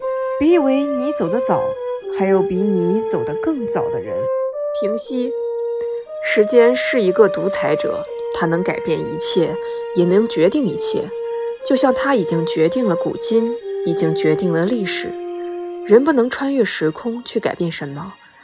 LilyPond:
\new Staff \with { instrumentName = "horn" } { \time 4/4 \tempo 4 = 119 c''4 d''4. c''4 b'8 | g'4 a'2 ais'4 | c''4 d''4 ais'2 | dis''2 d''2 |
ais'1~ | ais'4 a'4 ais'4 c''4 | ais'4 c''4 ais'4 g'4~ | g'4 f'2. | }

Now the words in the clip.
别以为你走得早，还有比你走得更早的人。平息，时间是一个独裁者，他能改变一切，也能决定一切，就像他已经决定了古今，已经决定了历史。人不能穿越时空去改变什么，